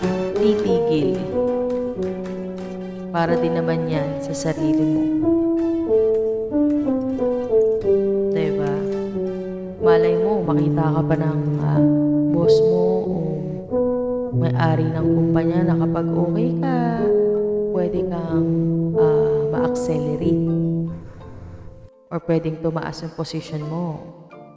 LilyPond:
\new Staff \with { instrumentName = "tuba" } { \time 4/4 \tempo 4 = 92 fis8 gis8 ais8 fis8 b4 fis4~ | fis4 b4 cis'4 dis'4 | e'4 a4 d'8 c'8 b8 a8 | g2 fis4 a4 |
d2 d'4 a4 | fis4 b4 b,4 e4~ | e2 gis4. fis8 | e4 a4 b4 e4 | }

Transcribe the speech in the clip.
titigil. Para din naman yan sa sarili mo. 'Di ba? Malay mo, makita ka pa ng ah, boss mo o may-ari ng kumpanya na kapag okay ka, pwede kang ah, ma-accelerate or pwedeng tumaas yung position mo.